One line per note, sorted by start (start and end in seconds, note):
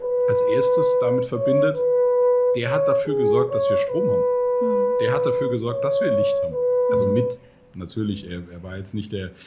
0.00 1.30 B4
1.32 1.73 C#5
1.73 2.60 B4
2.62 3.05 C#5
3.05 3.48 G#4
3.48 3.88 C#5
3.88 5.62 B4
5.67 6.51 C#5
6.51 7.38 B4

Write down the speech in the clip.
als erstes damit verbindet, der hat dafür gesorgt, dass wir Strom haben. Hm. Der hat dafür gesorgt, dass wir Licht haben. Also hm. mit. Natürlich, er, er, war jetzt nicht der,